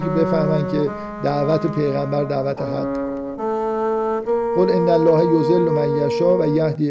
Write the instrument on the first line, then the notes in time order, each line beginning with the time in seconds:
bassoon
0.00 F#3
0.85 G#3
2.56 C#3
3.37 A3
4.25 A#3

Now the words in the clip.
که بفهمن که دعوت پیغمبر دعوت حق. قل ان الله یذل من یشا و یهدی